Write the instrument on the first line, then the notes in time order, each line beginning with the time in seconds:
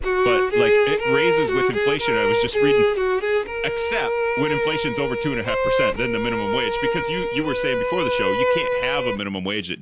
violin
0.04 F#4
0.50 G#4
0.98 A#4
1.47 F#4
1.73 G#4
1.98 A#4
2.53 G#4
2.96 F#4
3.21 G#4
3.46 A#4
5.45 C5
5.95 A#4
7.43 B4